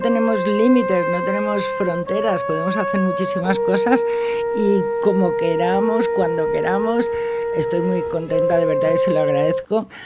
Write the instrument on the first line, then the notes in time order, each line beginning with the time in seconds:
horn
0.00 C5
2.06 C#5
3.45 A#4
8.29 C5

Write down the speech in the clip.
tenemos límites, no tenemos fronteras, podemos hacer muchísimas cosas y como queramos, cuando queramos. Estoy muy contenta, de verdad, y se lo agradezco,